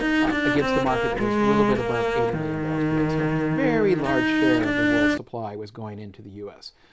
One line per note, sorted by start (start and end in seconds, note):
0.00 0.29 D#4
0.30 0.59 D4
0.59 0.87 C4
0.87 1.15 A#3
1.19 1.76 G#3
1.76 2.33 A#3
2.33 4.04 D#3
4.04 4.62 D#4
4.63 5.18 D4